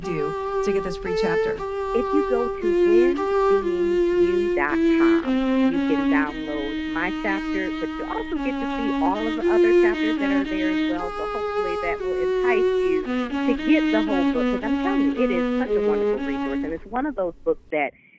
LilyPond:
\new Staff \with { instrumentName = "viola" } { \time 4/4 \tempo 4 = 115 g'2 a'4 g'4~ | g'4 f'4 g'4 f'4~ | f'4 e'4 c'4 cis'4 | dis'1 |
cis'4. dis'8 f'4 dis'8 cis'8 | dis'4 gis'2 fis'4~ | fis'4 b8 cis'8 dis'4 cis'8 b8 | cis'4 b4 gis4 cis'4 | }